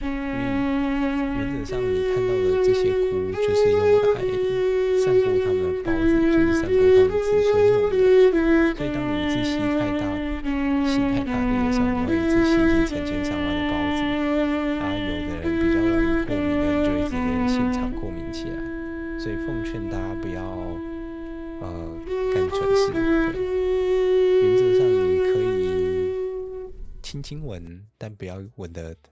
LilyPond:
\new Staff \with { instrumentName = "viola" } { \time 4/4 \tempo 4 = 72 cis'2 fis'2 | gis'4 fis'2 e'4 | fis'8 gis'4 fis'8 e'8 d'4.~ | d'8 cis'4 b4 e'4 d'8~ |
d'2~ d'8 e'4 d'8~ | d'8 b4 e'2~ e'8~ | e'2~ e'8 fis'8 g'8 e'8 | fis'1 | }